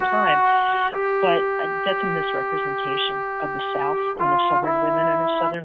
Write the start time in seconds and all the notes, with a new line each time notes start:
0.00 F#4
0.93 G4
4.19 F4
4.63 E4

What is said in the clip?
time, but uh, that's a misrepresentation of the South and of Southern women and of Southern